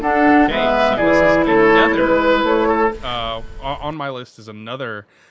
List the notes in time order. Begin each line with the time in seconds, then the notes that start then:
0.00 D4 A4 F#5
0.48 G#3 B3 B4 E5
0.96 E3 E4 G#4 D5
1.46 A3 A4 C#5
1.95 G#3 B4
2.43 A3 C#5
2.68 A4